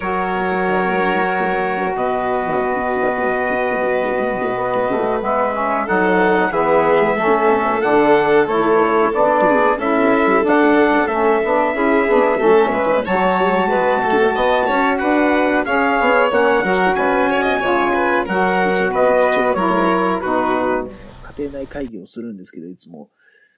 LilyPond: <<
  \new Staff \with { instrumentName = "trumpet" } { \time 4/4 \tempo 4 = 92 cis''2. dis''4~ | dis''1 | e''4 fis''4 e''2 | fis''4 cis''4 d''4 e''4 |
fis''4 e''2. | a''2. fis''4 | f''4 fis''4 gis''2 | fis''4 dis''4 cis''4 b'4 | }
  \new Staff \with { instrumentName = "violin" } { \time 4/4 ais'2. b'4~ | b'1~ | b'4 a'4 gis'4 a'4~ | a'2~ a'8 gis'8 a'4~ |
a'2 gis'4 a'8 b'8 | cis''4 b'8 a'8 dis''8 cis''8 b'4 | cis''4. ais'8 b'8 cis''16 dis''16 cis''8 b'8 | ais'4 b'4 ais'4 fis'4 | }
  \new Staff \with { instrumentName = "saxophone" } { \time 4/4 fis'1~ | fis'1 | b8 cis'8 dis'4 b4 cis'4 | d'4 e'4 d'4 e'4 |
d'4 cis'8 d'8 e'8 d'8 cis'4 | fis'1 | gis'4 cis'8 fis'4. f'4 | fis'2 e'4 dis'4 | }
  \new Staff \with { instrumentName = "bassoon" } { \time 4/4 fis2. b,4~ | b,2. b8 a8 | gis4 fis4 e4 a4 | d4 a4 b4 cis'4 |
d'4 a8 b8 cis'8 b8 a8 gis8 | fis4 gis8 a8 b8 cis'8 d'4 | cis'8 b8 ais8 fis8 cis'4 cis4 | fis4 b4 fis4 b,4 | }
>>